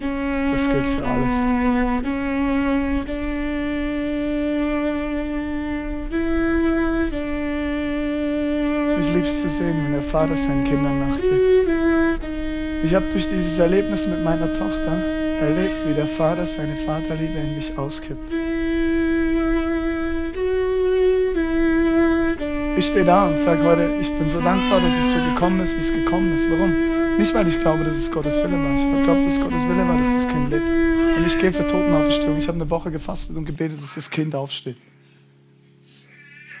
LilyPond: \new Staff \with { instrumentName = "viola" } { \time 4/4 \tempo 4 = 59 cis'4 b4 cis'4 d'4~ | d'2 e'4 d'4~ | d'2 cis'4 fis'8 e'8 | dis'1~ |
dis'2 e'2 | fis'4 e'4 d'2 | b4 e'2~ e'8. d'16 | cis'4 b4 e'4 d'4 | }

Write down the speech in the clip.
das gilt für alles. Ich liebe es zu sehen, wenn der Vater seinen Kindern nachgeht. Ich habe durch dieses Erlebnis mit meiner Tochter erlebt, wie der Vater seine Vaterliebe in mich auskippt. Ich stehe da und sage heute, ich bin so dankbar, dass es so gekommen ist, wie es gekommen ist. Warum? Nicht, weil ich glaube, dass es Gottes Wille war. Ich glaube, dass Gottes Wille war, dass das Kind lebt. Und ich gehe für Totenauferstehung. Ich habe eine Woche gefastet und gebetet, dass das Kind aufsteht.